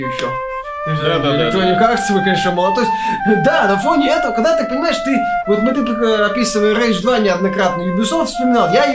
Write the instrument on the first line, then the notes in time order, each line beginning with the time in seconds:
flute
0.01 C5
0.63 D5
1.27 E5
1.60 F5
1.92 G5
2.55 A5
3.19 G5
3.82 F5
4.47 E5
5.11 F5
5.43 E5
5.73 D5
7.03 C5
8.32 F5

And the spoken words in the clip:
еще. Да-да-да, Electronic да. Arts, вы, конечно, молодой. Да, на фоне этого, когда ты понимаешь, ты, вот мы ты пока описывая Rage 2 неоднократно Ubisoft вспоминал, я